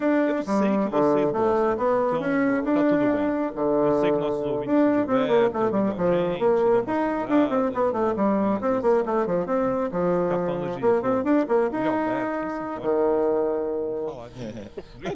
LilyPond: \new Staff \with { instrumentName = "bassoon" } { \time 4/4 \tempo 4 = 136 d'4 g4 d4 a4 | b4 cis'4 d'2 | d2~ d8 d'4 c'8 | ais8 a8 g8 f4 ais4 dis'8~ |
dis'8 d'8 c'8 b8 a8 g4 c'8 | ais8 a8 f8 c'4 f4.~ | f8 ais8 c'8 d'8 ais8 dis'4.~ | dis'4 dis2. | }